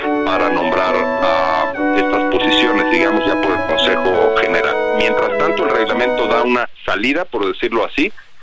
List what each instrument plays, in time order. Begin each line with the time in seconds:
0.00 tuba D4, trombone F#4, horn A4, trumpet F#5
0.30 horn B4, trumpet G#5
0.56 tuba C#4, trombone E4, horn C#5, trumpet A5
0.87 tuba B3
1.18 tuba C#4
1.74 tuba D4, trombone F#4, horn B4, trumpet F#5
2.39 tuba D#4, trumpet A5
2.94 tuba E4, trombone E4, trumpet G#5
3.24 tuba D#4
3.55 tuba C#4, horn C#5
3.80 tuba B3
4.13 tuba A3, trumpet F#5
4.69 trombone D#4, horn B4
5.29 tuba G#3, trombone E4, trumpet E5
5.58 tuba A3, horn C#5, trumpet F#5
5.87 tuba B3, trombone D#4, horn B4
6.19 horn A4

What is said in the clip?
para nombrar a estas posiciones, digamos, ya por el Consejo General. Mientras tanto, el reglamento da una salida, por decirlo así,